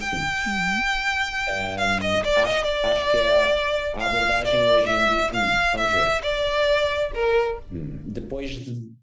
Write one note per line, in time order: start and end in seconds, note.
0.00 1.77 G5
1.77 1.99 F5
2.01 2.23 D#5
2.24 2.45 D5
2.45 2.63 D#5
2.63 3.97 D5
4.00 4.44 F5
4.44 4.86 D5
4.86 5.30 E5
5.33 5.77 F5
5.77 6.21 E5
6.22 7.11 D5
7.14 7.58 A#4